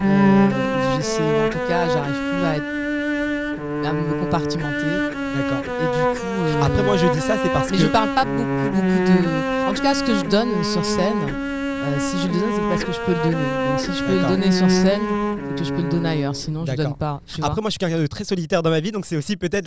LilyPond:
\new Staff \with { instrumentName = "cello" } { \time 4/4 \tempo 4 = 117 g4 c'4 a4 b4 | cis'4 d'2 d4~ | d4 d'4 cis'4 b4 | ais4 b4 c'4 cis'4 |
cis4 fis4 c'4 cis'4 | gis2 cis'2 | gis4 ais4 c'4 cis'4 | fis4 gis4 cis2 | }